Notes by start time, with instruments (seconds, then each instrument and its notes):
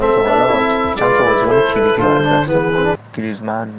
0.00 tuba A3, trombone C4, horn A4, oboe E5
0.24 tuba B3, trombone D4
0.48 tuba C4, trombone E4
0.96 tuba G#3, trombone F4, horn B4, oboe D5
1.25 trombone E4
1.47 tuba A3, horn A4, oboe C5
1.74 oboe B4
1.98 tuba D3, trombone F4, oboe C5
2.23 trombone D4
2.46 tuba E3, trombone B3, horn G#4, oboe B4
2.76 trombone C4
2.83 trombone D4